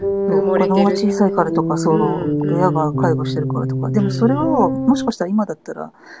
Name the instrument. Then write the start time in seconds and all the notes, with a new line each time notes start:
tuba
0.00 G3
1.46 E3
2.21 D3
2.93 C3
4.40 C4